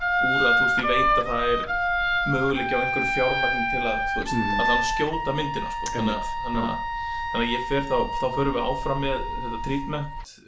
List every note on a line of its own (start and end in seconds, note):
0.00 0.82 F5
0.82 1.24 D5
1.24 1.66 D#5
1.66 2.52 F5
2.54 4.25 G5
4.25 5.11 A5
5.11 10.24 A#5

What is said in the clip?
úr að þú veist, ég veit að það er möguleiki á einhverju fjármagni til að þú veist, Mhm. allan að skjóta myndina sko, þannig að, þannig að Þannig að ég fer þá, þá förum við áfram með þetta treatment,